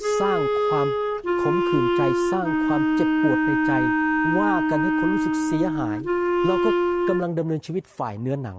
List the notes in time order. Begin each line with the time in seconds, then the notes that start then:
0.00 G#4
1.24 F4
2.41 D#4
6.04 F4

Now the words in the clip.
สร้างความขมขื่นใจสร้างความเจ็บปวดในใจว่ากันให้คนรู้สึกเสียหายเราก็กำลังดำเนินชีวิตฝ่ายเนื้อหนัง